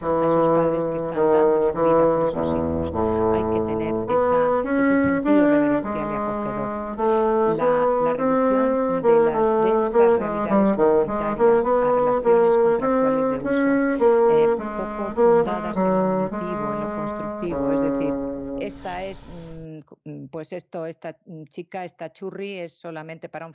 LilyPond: \new Staff \with { instrumentName = "bassoon" } { \time 4/4 \tempo 4 = 103 e2 dis4 e4 | e,4 a,2 b4 | cis'4 d'4 gis2 | a4 b4 c'4. ais8 |
a4 ais8 gis8 g8 dis8 gis8 ais8 | b4 ais4 c'4 cis'4 | ais4 gis4 ais8 gis8 fis4 | gis2 cis2 | }